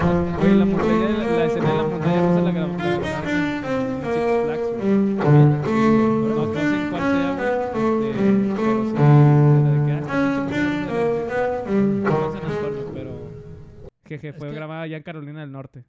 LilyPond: \new Staff \with { instrumentName = "double bass" } { \time 4/4 \tempo 4 = 149 f4 g4 a4 ais4 | dis4 f2 f'8 dis'8 | d'4 c'4 ais2 | g4 d4 a2~ |
a16 d'4 cis'4 b4 a8.~ | a16 g4 a4 d4.~ d16~ | d4 cis'4 d'4 ais4 | b4 g4 dis4 gis4 | }